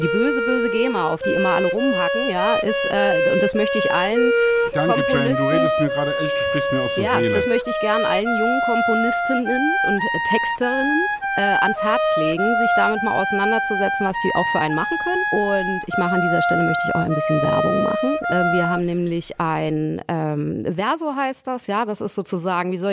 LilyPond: \new Staff \with { instrumentName = "clarinet" } { \time 4/4 \tempo 4 = 102 ais'2 c''4 cis''4 | dis''8 cis''8 c''4 cis''4 ais'4 | cis''4 dis''4 cis''2 | b'4 dis''4 f''2 |
g''4 ais''4 gis''4 g''4 | dis''4 f''4 g''2 | ais''4 gis''2 f''4~ | f''4 dis''2 f''4 | }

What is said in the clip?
Die böse, böse GEMA, auf die immer alle rumhacken, ja, ist, äh, und das möchte ich allen Danke, Jane, du redest mir gerade echt, du sprichst mir aus der ja, Seele. das möchte ich gern allen jungen Komponistinnen und Texterinnen äh, ans Herz legen, sich damit mal auseinanderzusetzen, was die auch für einen machen können. Und ich mache an dieser Stelle möchte ich auch ein bisschen Werbung machen. Äh, wir haben nämlich ein ähm, Verso heißt das, ja, das ist sozusagen, wie soll